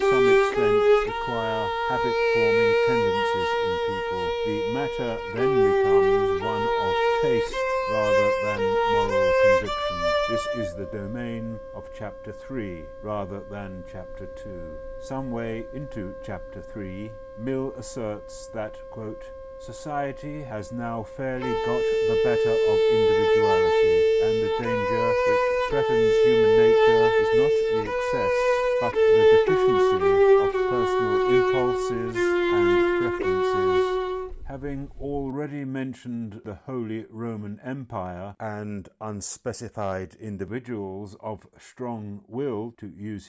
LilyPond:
\new Staff \with { instrumentName = "violin" } { \time 4/4 \tempo 4 = 56 g'8 gis'8 ais'2.~ | ais'4 g'4 ais'4 c''4 | ais'8 c''8 d''4 c''2~ | c''1~ |
c''1 | a'2. b'4 | a'2 b'4 a'8 fis'8 | g'8 fis'4. f'4 fis'4 | }